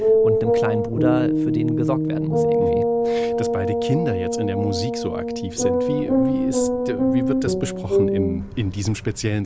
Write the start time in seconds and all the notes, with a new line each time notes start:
0.00 A3
0.45 A#3
0.95 D#3
2.30 A#3
5.59 B3
6.08 C4
6.52 B3
6.98 C4
7.44 F#3
7.89 G3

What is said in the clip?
und einem kleinen Bruder, für den gesorgt werden muss irgendwie. Mhm. Dass beide Kinder jetzt in der Musik so aktiv sind, wie, wie, ist, wie wird das besprochen im, in diesem speziellen